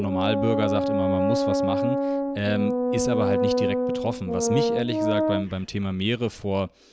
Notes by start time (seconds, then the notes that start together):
0.00 C#4
2.45 B3
4.25 A#3
4.84 D#4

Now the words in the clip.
Normalbürger sagt immer, man muss was machen, ähm, ist aber halt nicht direkt betroffen. Was mich ehrlich gesagt beim, beim Thema Meere vor